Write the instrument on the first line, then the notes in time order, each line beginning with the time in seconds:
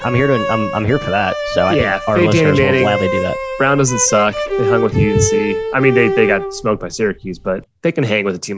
violin
0.00 C#5
0.88 D5
2.14 C5
3.86 B4
4.07 C5
4.32 D5
4.48 G4
4.93 A4
5.76 G4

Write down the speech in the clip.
I'm here to I'm I'm here for that. So I Yeah, think our fade Danny listeners will Manning. gladly do that. Brown doesn't suck. They hung with UNC. I mean, they they got smoked by Syracuse, but they can hang with a team